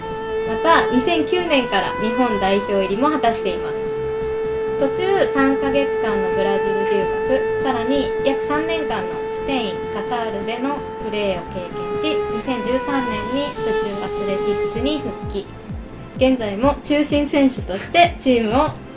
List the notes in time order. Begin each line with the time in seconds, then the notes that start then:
0.00 A4
1.46 B4
2.93 A4
11.70 G#4
12.45 B4
13.54 A4
13.91 G#4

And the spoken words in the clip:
また2009年から日本代表入りも果たしています。途中3ヶ月間のブラジル留学さらに約3年間のスペインカタールでのプレーを経験し2013年に府中アスレティックに復帰。現在も中心選手としてチームを